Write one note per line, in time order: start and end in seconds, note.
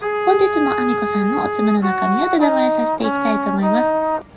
0.01 1.81 G#4
1.82 2.39 F#4
2.39 2.99 D#4
3.02 3.61 C#4
3.61 4.21 D#4